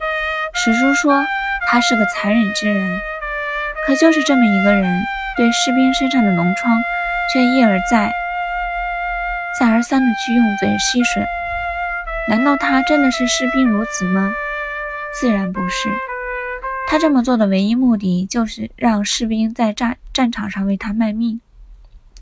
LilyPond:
\new Staff \with { instrumentName = "trumpet" } { \time 4/4 \tempo 4 = 112 dis''4 f''4 g''4 f''4 | dis''2 d''4 dis''4 | f''4 g''4 f''2~ | f''1~ |
f''2~ f''8 g''4.~ | g''8 f''2 e''4 f''8~ | f''8 e''4 d''2~ d''8~ | d''4 c''4 b'4 c''4 | }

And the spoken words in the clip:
史书说他是个残忍之人，可就是这么一个人，对士兵身上的脓疮却一而再、再而三的去用嘴吸吮。难道他真的是视兵如子吗？自然不是。他这么做的唯一目的，就是让士兵在战战场上为他卖命。